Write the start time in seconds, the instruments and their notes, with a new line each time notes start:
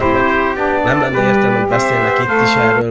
0.00 double bass C4, saxophone E4, trumpet G4 C5
0.55 double bass B3, saxophone D4, trumpet D5
0.83 trumpet A4
1.12 double bass G3, saxophone G4, trumpet B4
1.69 double bass C4, trumpet C5 E5
1.98 double bass B3
2.26 double bass A3, saxophone A4, trumpet F5